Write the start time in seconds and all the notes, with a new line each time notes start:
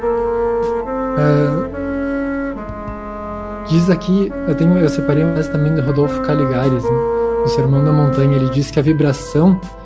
0.00 A#3
0.84 C4
1.71 C#4
2.55 G#3
4.27 C#4
6.01 C4
6.82 A#3
7.72 C4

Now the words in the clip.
Uh, diz aqui, eu tenho, eu separei mais também do Rodolfo Caligares, né? Do Sermão da Montanha, ele diz que a vibração